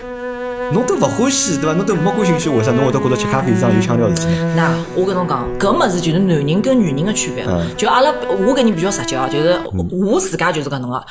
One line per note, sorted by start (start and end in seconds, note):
0.00 0.93 B3
0.93 1.90 C#4
1.95 2.42 B3
2.42 2.90 A3
2.90 3.39 G#3
3.40 3.86 F#3
3.86 4.83 E3
4.86 7.75 B2
7.75 8.71 B3
8.73 9.66 E4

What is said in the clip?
侬都勿欢喜，对伐？侬都没感兴趣，为啥侬会得觉着吃咖啡是桩有腔调个事体呢？那我跟侬讲，搿物事就是男人跟女人的区别。嗯就阿拉我搿人比较直接啊，就是我自家就是搿能个，